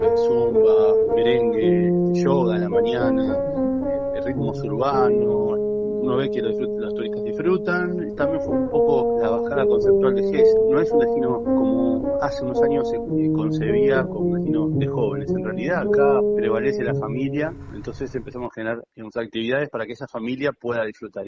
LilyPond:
\new Staff \with { instrumentName = "tuba" } { \time 4/4 \tempo 4 = 110 ais4 a4 ais4 f4~ | f4 ais8 c'8 cis'8 c'8 cis'4 | cis4 gis2.~ | gis2. cis'8 c'8 |
ais4. gis8 g4 a4 | ais4 c'4 cis'4 ais4 | dis4 gis8 fis8 f8 dis8 cis4 | fis4 gis2 cis4 | }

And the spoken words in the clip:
eh, zumba, merengue, este, yoga a la mañana, eh, ritmos urbanos. Uno ve que los, los turistas disfrutan. También fue un poco la bajada conceptual de GES. No es un destino como hace unos años se concebía como un destino de jóvenes. En realidad acá prevalece la familia. Entonces empezamos a generar digamos, actividades para que esa familia pueda disfrutar.